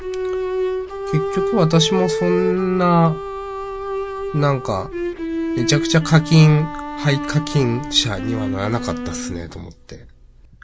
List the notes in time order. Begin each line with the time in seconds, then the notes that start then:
0.00 F#4
0.89 G4
1.70 A4
2.56 G4
4.92 F4
5.17 E4
6.00 D4
8.15 C4
8.59 B3